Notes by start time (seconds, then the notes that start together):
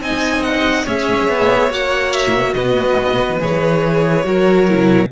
0.00 C4 D#4 D#5 G#5
0.43 F#5
0.83 C#4 G#4 C#5 E5
1.28 B3
1.69 A#3 F#4 F#5
2.12 E5
2.53 B3 B4 D#5
3.40 E3 G#4 C#5
4.23 F#3 F#4 A#4
4.68 E4